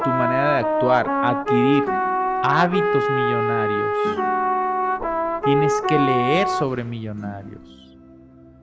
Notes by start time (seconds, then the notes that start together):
0.00 E4
0.60 D#4
1.05 C#4
1.46 G#4
1.86 F#4
2.71 G#4
4.16 F#4
5.02 E4
5.42 G#4
5.83 F#4